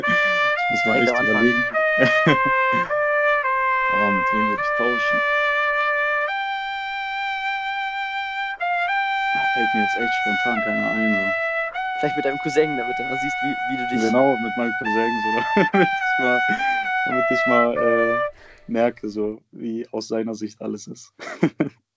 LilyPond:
\new Staff \with { instrumentName = "trumpet" } { \time 4/4 \tempo 4 = 105 d''4 f''4 d''4 dis''4 | c''4 d''4 c''2 | d''2. g''4~ | g''2. f''8 g''8~ |
g''4. fis''4 e''4.~ | e''8 fis''2.~ fis''8~ | fis''2 a''4. g''8 | fis''4 g''8 fis''8 e''4 d''4 | }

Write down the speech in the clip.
ich muss mal Direkt echt überlegen. Boah, mit wem würde ich tauschen? Ah, fällt mir jetzt echt spontan keiner ein. So. Vielleicht mit deinem Cousin, damit du mal siehst, wie, wie du dich. Genau, mit meinem Cousin, so, damit ich mal, damit ich mal äh, merke, so wie aus seiner Sicht alles ist.